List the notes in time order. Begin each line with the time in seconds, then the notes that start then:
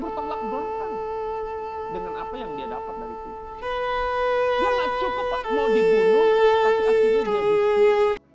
0.00 A4
3.62 B4
5.43 A4
7.25 G#4